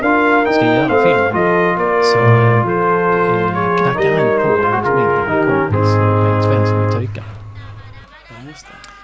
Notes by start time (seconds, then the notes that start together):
0.00 D4 F4 A#4 F5
0.45 D#4 G5
0.86 A3 C4 C5 F5
1.31 F3 F4 A4 D#5
1.77 A#3 A#4 D5
2.20 A#2
2.63 F3 A4 C5
3.53 G#4 C#5
3.93 G3 D#4 A#4 D#5
4.18 C#5
4.37 G#3 C5
4.61 F4 G#4
4.72 F#4
4.83 C#3 F4 A#4
5.26 D#3 D#4 G4
5.47 C#4
5.69 G#2 C4 D#4 G#4